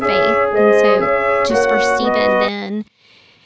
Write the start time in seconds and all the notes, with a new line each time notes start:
0.00 C#4 G#4 C#5 E5
0.51 G#3 C5 D#5
0.99 C#4 C#5 E5
1.49 A#3 F#4 F#5
1.99 B3 B4 D#5